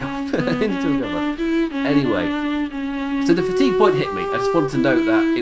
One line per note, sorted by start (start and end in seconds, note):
0.00 0.32 C#4
0.37 0.67 B3
0.67 1.01 C#4
1.03 1.36 D4
1.38 1.70 E4
1.70 2.02 C#4
2.02 2.70 D4
2.70 3.36 C#4
3.36 4.03 F#4
4.03 4.70 G4
4.74 5.40 E4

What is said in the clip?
off. I need to recover. Anyway, so the fatigue point hit me. I just wanted to note that it